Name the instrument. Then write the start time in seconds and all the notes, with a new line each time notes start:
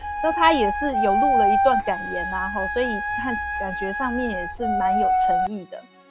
flute
0.00 G#5
0.91 G5
1.83 G#5
4.58 F#5